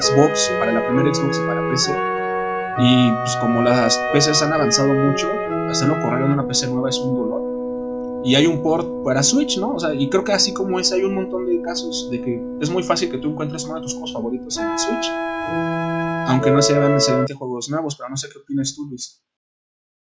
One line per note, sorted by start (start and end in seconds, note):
0.00 0.46 G#3
0.00 1.82 G#4
0.00 1.83 B4
0.00 0.91 D#5
0.46 0.92 F#3
0.93 1.83 E3
0.93 2.75 C#5
1.82 2.73 F#3
1.82 4.55 F#4
1.82 2.72 A#4
2.72 3.65 B2
2.72 16.36 B4
2.72 5.48 D#5
3.65 4.08 B3
4.08 4.54 A#3
4.57 5.03 G#3
4.57 6.38 G#4
5.04 5.46 F#3
5.46 6.37 E3
5.46 6.38 E5
6.38 14.55 B3
6.38 14.55 D#4
6.38 14.56 F#5
14.55 15.46 E4
14.55 17.27 E4
14.55 16.38 G#5
15.47 16.38 E3
16.38 17.27 A3
16.38 17.27 C#5
16.38 17.27 E5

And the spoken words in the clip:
Xbox, para la primera Xbox y para PC. Y pues como las PCs han avanzado mucho, hacerlo correr en una PC nueva es un dolor. Y hay un port para Switch, ¿no? O sea, y creo que así como es, hay un montón de casos de que es muy fácil que tú encuentres uno de tus juegos favoritos en el Switch. Aunque no sean necesariamente juegos nuevos, pero no sé qué opinas tú, Luis.